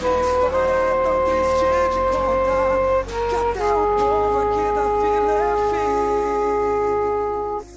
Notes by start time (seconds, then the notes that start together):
0.00 B4
0.50 C5
3.06 A#4
3.55 G#4